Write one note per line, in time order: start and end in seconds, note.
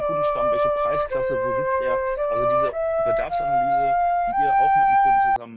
0.00 1.07 D5
1.10 2.17 C5
2.17 2.70 D5
2.72 3.25 E5
3.28 4.31 F5
4.31 5.36 G5